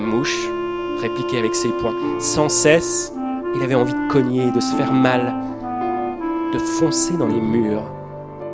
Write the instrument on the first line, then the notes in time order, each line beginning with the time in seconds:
clarinet
0.00 F4
3.11 C4
3.41 F4
3.69 D4
4.33 C4
5.57 B3
6.17 E4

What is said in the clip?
mouche, répliquait avec ses poings. Sans cesse, il avait envie de cogner, de se faire mal, de foncer dans les murs.